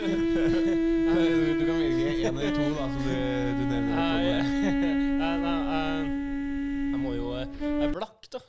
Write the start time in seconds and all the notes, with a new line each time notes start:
0.00 E4
2.40 D4
2.76 C#4
7.59 D4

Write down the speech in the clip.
Du, du kan velge én eller to da, som du, du nevner. podden her. Eh, nei, eh, jeg må jo eh, Jeg er blakk, da.